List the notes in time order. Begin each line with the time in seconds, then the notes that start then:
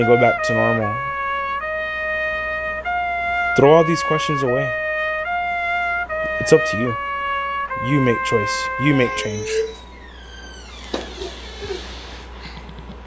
0.00 F5
0.38 D#5
0.81 C#5
1.60 D#5
2.84 F5
3.63 C#5
4.45 D#5
5.24 F5
6.08 D#5
6.86 C#5
7.69 C5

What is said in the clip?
to go back to normal? Throw all these questions away. It's up to you. You make choice. You make change.